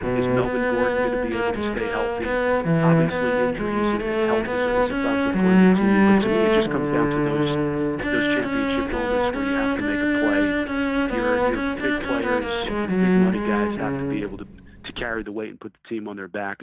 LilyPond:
\new Staff \with { instrumentName = "cello" } { \time 4/4 \tempo 4 = 135 b,4 b2 ais8 gis8 | ais4 b4 e4 b4 | gis4 a4 b4 cis'4 | fis4 g4 a4 d4~ |
d2 d'4 cis'4 | b4 cis'4 d'2 | cis'4 b4 cis'8 d'8 cis'8 b8 | ais8 gis8 fis4 gis4 cis4 | }